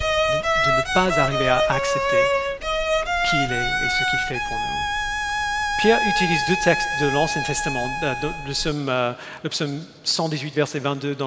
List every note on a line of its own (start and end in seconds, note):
0.00 0.42 D#5
0.43 0.85 E5
0.85 1.07 F#5
1.08 1.30 E5
1.30 1.71 D#5
1.71 2.58 C#5
2.61 3.05 D#5
3.05 3.48 F5
3.48 4.33 F#5
4.33 8.67 G#5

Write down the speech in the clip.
de ne pas arriver à accepter qui il est et ce qu'il fait pour nous. Pierre utilise deux textes de l'Ancien Testament, euh, le psaume, 118, euh, verset 22 dans